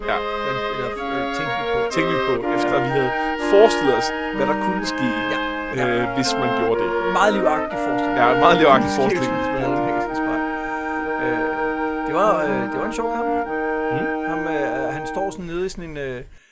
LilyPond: <<
  \new Staff \with { instrumentName = "flute" } { \time 4/4 \tempo 4 = 125 dis''2 f''2 | dis''4 f''4 g''4 gis''4 | g''8 gis''8 ais''4 gis''2 | f''2 cis''4 dis''4 |
f''2 g''4 gis''4 | f''4 g''2.~ | g''2. f''4 | g''1 | }
  \new Staff \with { instrumentName = "oboe" } { \time 4/4 c''2 cis''2 | c''4 ais'2.~ | ais'2 c''2 | gis'8 ais'8 c''4 ais'4. a'8 |
ais'2. c''4 | ais'1~ | ais'1~ | ais'1 | }
  \new Staff \with { instrumentName = "clarinet" } { \time 4/4 gis'2. ais'4 | g'4 f'4 dis'4 f'4 | dis'1 | cis'4 c'4 f'4 dis'4 |
d'2. dis'4 | f'4 dis'2.~ | dis'2.~ dis'8 d'8 | dis'1 | }
  \new Staff \with { instrumentName = "bassoon" } { \time 4/4 gis2 cis'4 ais4 | c'4 d'4 dis'4 d'4 | dis'4 g4 gis2 | cis'4 a4 ais4 c'4 |
d'4 ais4 g4 c'4 | d'4 dis'2 dis4~ | dis4. f8 g8 gis8 ais4 | dis1 | }
>>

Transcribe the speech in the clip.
Ja. Fandt, eller øh, tænkte vi på. tænkte vi på, efter Ja. vi havde forestillet os, hvad der kunne ske, Ja, ja. øh, hvis man gjorde det. En meget livagtig forestilling. Ja, en meget livagtig forestilling. smadrede det magiske spejl. Øh, det, var, øh, det var en sjov kamp. Mm. Ham, øh, han står sådan nede i sådan en øh,